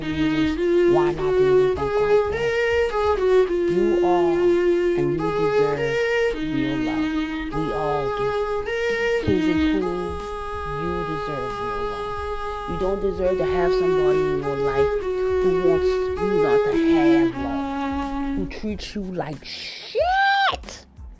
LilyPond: \new Staff \with { instrumentName = "viola" } { \time 4/4 \tempo 4 = 104 dis'4 f'4 fis'4 gis'4 | ais'4 gis'8 fis'8 f'2~ | f'4 gis'4 ais'4 dis'4~ | dis'4 gis'2 ais'4 |
dis'4 gis'2.~ | gis'2. fis'4~ | fis'4 gis'4 fis'2 | gis'4 e'4 cis'2 | }